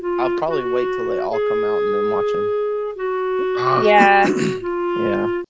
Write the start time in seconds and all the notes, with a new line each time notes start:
0.00 F4
0.47 F#4
1.29 G#4
2.95 F#4
4.60 F4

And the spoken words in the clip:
I'll probably wait till they all come out and then watch them. Ah, Yeah, Yeah.